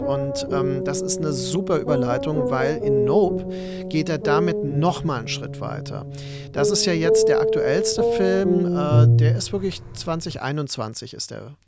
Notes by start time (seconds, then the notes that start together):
0.00 C#4
0.50 F#3
1.86 B3
2.08 C#4
2.35 B3
2.58 A#3
2.80 G#3
3.28 F#3
4.22 G#3
4.67 C#3
6.55 G#3
7.03 A3
7.97 A#3
8.43 F3
8.90 A#2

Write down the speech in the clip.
Und ähm, das ist eine super Überleitung, weil in Nope geht er damit nochmal einen Schritt weiter. Das ist ja jetzt der aktuellste Film, äh, der ist wirklich 2021 ist der.